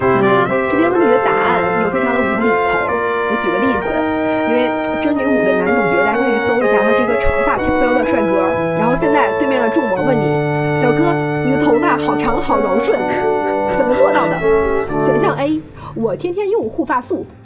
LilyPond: <<
  \new Staff \with { instrumentName = "trumpet" } { \time 4/4 \tempo 4 = 125 c''8 d''8 e''4 f''2 | e''4 f''4 d''2 | g''2~ g''8. dis''4 f''16~ | f''8. fis''4 dis''4 e''4 fis''16~ |
fis''8. gis''2 a''4~ a''16~ | a''8. fis''2.~ fis''16~ | fis''8 e''8 fis''2.~ | fis''4 e''2 d''4 | }
  \new Staff \with { instrumentName = "horn" } { \time 4/4 g'4 c''2.~ | c''2 ais'2~ | ais'2~ ais'8. gis'4~ gis'16~ | gis'8. ais'4 c''4 cis''4 b'16~ |
b'2~ b'8. cis''4~ cis''16~ | cis''8. a'2.~ a'16~ | a'2 cis''4 fis'4 | b'2 a'8 g'8 fis'4 | }
  \new Staff \with { instrumentName = "trombone" } { \time 4/4 e'8 f'8 g'4 a'2 | g'4 f'2. | dis'2.~ dis'8. cis'16~ | cis'4.~ cis'16 gis'2 fis'16~ |
fis'8. e'2.~ e'16~ | e'8. d'2.~ d'16~ | d'2 cis'4 d'4~ | d'2 cis'4 a4 | }
  \new Staff \with { instrumentName = "tuba" } { \time 4/4 c4 c'8 b8 a8 g8 f4 | c'4 a4 ais2 | dis'2~ dis'8. c'4 cis'16~ | cis'8. ais4 gis4 cis'4 dis'16~ |
dis'8. e'4 e4 a4~ a16~ | a8. d2.~ d16 | d'4. cis'8 b8 ais8 b8 a8 | g8 fis8 g8 e8 a4 d4 | }
>>